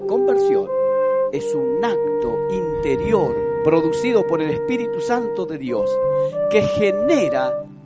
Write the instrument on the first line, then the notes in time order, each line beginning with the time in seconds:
horn
0.00 G4
0.65 C5
1.33 A#4
5.67 C5
6.32 D5